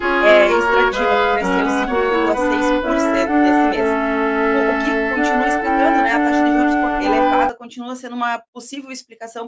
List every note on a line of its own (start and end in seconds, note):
0.00 0.25 C#4
0.00 0.68 F4
0.00 0.46 G#4
0.00 0.95 C#5
0.25 0.47 C4
0.47 0.91 A#3
0.47 0.92 A#4
0.68 0.91 F#4
0.91 1.38 G#3
0.91 1.39 G#4
0.91 1.39 B4
0.91 1.40 F5
1.39 1.64 F#3
1.39 1.86 C#4
1.39 1.64 A#4
1.39 2.81 F#5
1.64 1.87 G#3
1.64 1.86 B4
1.86 2.34 A#3
1.86 2.10 F#4
1.86 2.32 C#5
2.10 2.34 E4
2.32 2.80 B3
2.32 2.82 D4
2.32 3.03 B4
2.81 3.27 C#4
2.81 3.28 E4
2.81 3.26 E5
3.03 7.01 A4
3.26 3.74 D4
3.26 3.75 D4
3.26 3.73 F#5
3.74 5.14 A3
3.74 5.15 C#4
3.74 5.16 E5
5.15 5.61 D4
5.15 5.63 F#5
5.61 6.09 C#4
5.61 6.08 E4
5.61 6.09 G5
6.09 7.49 D4
6.09 7.03 D4
6.09 7.02 F#5
7.01 7.49 B3
7.01 7.48 B4
7.01 7.49 G5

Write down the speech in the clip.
é, extrativa, que cresceu 5,6% nesse mês. O que continua explicando, né, a taxa de juros elevada continua sendo uma possível explicação